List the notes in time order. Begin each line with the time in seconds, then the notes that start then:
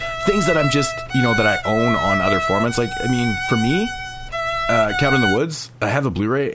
0.00 E5
1.09 F#5
1.63 E5
2.67 F#5
4.31 E5
4.88 F#5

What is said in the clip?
things that I'm just you know that I own on other formats. Like, I mean, for me, uh, Cabin in the Woods, I have the Blu-ray.